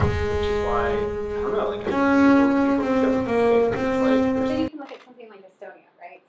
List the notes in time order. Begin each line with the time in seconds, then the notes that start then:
0.00 G#3
1.90 C#4
2.80 C4
3.26 A#3
3.74 C4